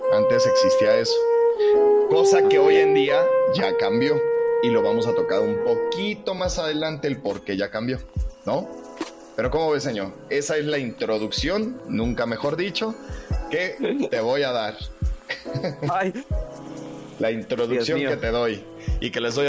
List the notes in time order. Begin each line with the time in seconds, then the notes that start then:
0.00 C5
1.05 A#4
1.56 G#4
2.06 G4
3.07 C5
3.59 A#4
6.13 C5